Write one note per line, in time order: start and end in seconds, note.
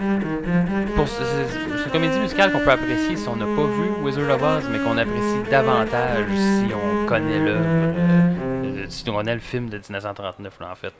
0.00 0.21 G3
0.22 0.43 D#3
0.46 0.66 F3
0.67 0.87 G3
0.87 1.07 G#3
1.07 1.48 A#3
1.51 1.69 D#4
1.69 1.88 D4
1.88 2.30 C4
2.32 2.73 D4
2.73 3.14 D#4
3.14 4.19 G#3
4.19 4.39 A#3
4.39 4.60 C4
4.61 5.02 C#4
5.03 5.45 G#3
5.45 5.87 A3
5.87 6.08 A#3
6.10 6.27 G#3
6.27 6.69 G3
6.71 7.11 G#3
7.11 7.52 D#3
7.52 7.94 E3
7.95 8.36 F3
8.36 8.78 C3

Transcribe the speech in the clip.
Pour, c'est une comédie musicale qu'on peut apprécier si on n'a pas vu Wizard of Oz, mais qu'on apprécie davantage si on connaît l'œuvre, euh, si on connaît le film de 1939, là, en fait.